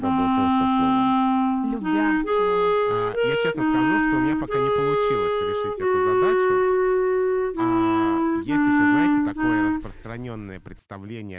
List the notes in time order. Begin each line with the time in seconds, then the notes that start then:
0.00 C4
1.80 D#4
2.24 G#4
3.13 A#4
3.54 D#4
4.47 G#4
5.77 F#4
7.53 E4
8.46 D4
9.33 D#4